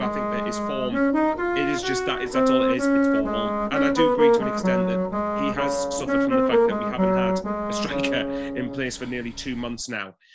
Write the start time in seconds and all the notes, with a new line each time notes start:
0.00 G#3
0.91 C#4
1.12 D#4
1.37 F4
1.82 F#4
2.33 C4
2.77 C#4
3.24 G#3
3.70 C#4
3.95 B3
4.17 A#3
4.39 G#3
4.62 F#3
5.11 G#3
5.55 C#3
6.06 C#4
6.29 C4
6.51 A#3
6.68 G#3
6.97 F#3
7.43 G#3
7.88 C#3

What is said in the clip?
I think that his form, it is just that it's that's all it is. It's form, and I do agree to an extent that he has suffered from the fact that we haven't had a striker in place for nearly two months now.